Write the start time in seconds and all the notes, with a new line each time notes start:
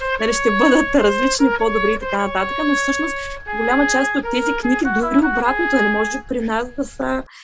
0.00 C5
0.18 C#5
0.97 C5
1.38 A#4
1.59 C#5
2.01 C5
2.17 C#5
3.46 G#4
4.23 A#4
4.63 G#4
4.83 F#4
5.01 E4
5.22 F#4
5.44 G#4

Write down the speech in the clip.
нали, ще бъдат различни, по-добри и така нататък, но всъщност голяма част от тези книги, дори обратното, нали, може при нас да са,